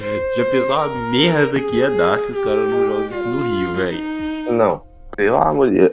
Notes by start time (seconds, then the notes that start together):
0.00 C5
0.76 A#4
1.56 G#4
2.33 G4
3.10 F4
3.89 D#4